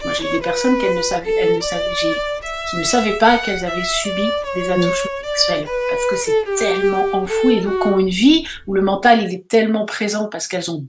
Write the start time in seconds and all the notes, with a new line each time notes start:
0.00 D5
0.21 C#5
0.40 B4
1.24 A4
1.60 D5
2.42 E5
3.23 F#5
3.67 E5
4.04 D5
4.44 C#5
5.23 D5
5.65 B4
6.25 A4
6.45 G4
7.28 A4
7.65 F#4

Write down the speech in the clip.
Moi, j'ai eu des personnes qu'elles ne savaient, elles ne savaient, qui ne savaient pas qu'elles avaient subi des attouchements sexuels parce que c'est tellement enfoui et donc ont une vie où le mental il est tellement présent parce qu'elles ont